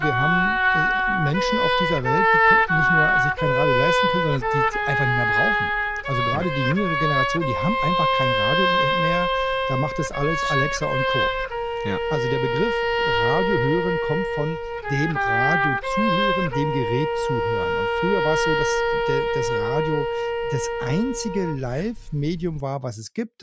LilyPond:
\new Staff \with { instrumentName = "oboe" } { \time 4/4 \tempo 4 = 89 fis'2 b'4 a'4 | fis'4 b'4. a'8 gis'4~ | gis'4 cis''8 c''8 cis''4 c''4~ | c''2. cis''4 |
c''4 ais'2.~ | ais'2 gis'8 g'4 c''8~ | c''8 ais'2.~ ais'8~ | ais'1 | }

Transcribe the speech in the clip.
Wir haben äh, Menschen auf dieser Welt, die nicht nur sich kein Radio leisten können, sondern die einfach nicht mehr brauchen. Also gerade ja. die jüngere Generation, die haben einfach kein Radio mehr. Da macht es alles Alexa und Co. Ja. Also der Begriff Radio hören kommt von dem Radio zuhören, dem Gerät zuhören. Und früher war es so, dass der, das Radio das einzige Live-Medium war, was es gibt.